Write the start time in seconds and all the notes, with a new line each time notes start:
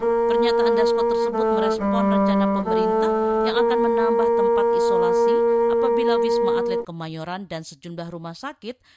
0.00 A#3
1.32 A3
1.79 G3
2.64 A3
3.53 A#3